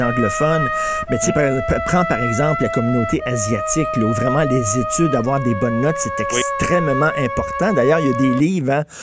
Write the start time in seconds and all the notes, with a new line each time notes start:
0.00 D#5
1.06 E5
3.18 D#5
5.24 C#5